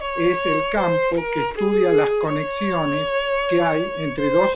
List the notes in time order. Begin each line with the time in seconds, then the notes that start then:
0.00 C#5
0.76 C5
1.16 A#4
1.55 G#4
2.27 C#5
4.17 C5